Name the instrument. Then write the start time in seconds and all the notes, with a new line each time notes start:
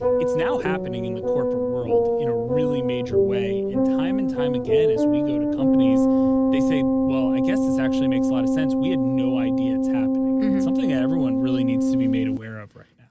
tuba
0.00 B3
0.63 F#3
1.22 B3
1.88 A#3
2.47 B3
3.11 G3
3.73 C4
4.35 B3
4.67 A3
4.95 D4
5.57 C4